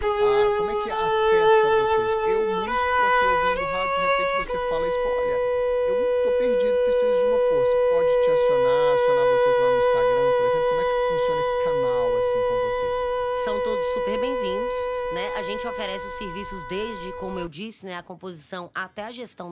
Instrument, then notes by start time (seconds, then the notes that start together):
violin
0.01 G#4
0.89 A4
2.67 B4
3.56 C#5
4.48 B4